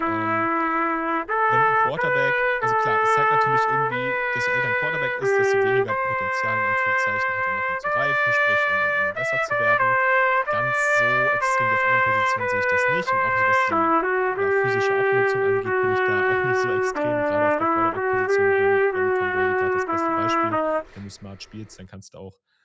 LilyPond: \new Staff \with { instrumentName = "trumpet" } { \time 4/4 \tempo 4 = 92 e'2 a'4 b'4 | a'2 b'2 | g'4 c''2. | d''2 e''8 d''8 c''4 |
d''4. c''4. b'4 | c''4 e'8 fis'8 g'2 | fis'2 d'4 e'8 fis'8 | g'4 fis'4. e'4 dis'8 | }